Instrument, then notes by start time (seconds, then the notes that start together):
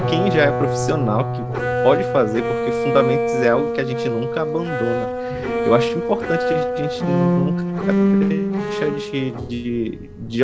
double bass
0.00 B2
1.58 B3
2.37 A#3
4.66 B3
5.45 A#3
6.24 B3
7.00 F3
7.80 G3
8.57 G#3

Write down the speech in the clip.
quem já é profissional que pode fazer, porque fundamentos é algo que a gente nunca abandona. Eu acho importante a gente nunca deixar de, de, de